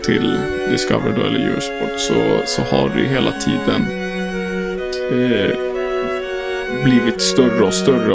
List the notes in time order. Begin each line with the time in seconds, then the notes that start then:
0.00 D4 F#4 A4 F#5
0.50 B4
0.97 C#4 G#4 C#5 F5
2.43 B3
2.86 A#3 C#4 F#5
3.34 G#3
3.83 F#3 F#4 B4
4.32 A#4
4.76 B3 B4 D#5
5.73 C#5 E5
6.21 A#3 F#5
6.67 G#3 B4
7.15 F#3 A#4 C#5
7.65 D#5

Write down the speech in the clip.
till Discovery då, eller Eurosport, så, så har det hela tiden eh, blivit större och större